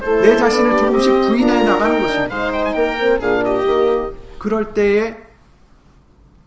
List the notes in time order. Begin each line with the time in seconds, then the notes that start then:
0.00 A3 E4 A4 C5
0.45 B3 D4 D5
0.70 G4
0.90 C4 D#5
1.37 D4 F4 A#4 A#5
1.83 D#4 G5
2.07 D4
2.29 G#3 D#4 C5 F5
2.52 G5
2.64 G#5
2.73 A#3 A#4 G5
2.99 C4
3.19 A#2 D4 G#4 F5
3.44 G4 D#5
3.65 D#3 A#3